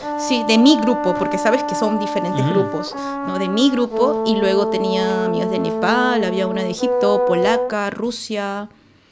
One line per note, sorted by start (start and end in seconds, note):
0.00 2.90 D4
2.93 3.87 C#4
3.87 6.77 A3
6.77 7.73 B3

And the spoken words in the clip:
sí? de mi grupo, porque sabes que son diferentes grupos, ¿no? De mi grupo y luego tenía amigas de Nepal, había una de Egipto, polaca, Rusia,